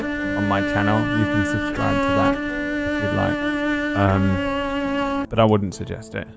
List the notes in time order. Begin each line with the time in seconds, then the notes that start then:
0.00 D4
1.76 C#4
2.34 D4
4.10 C#4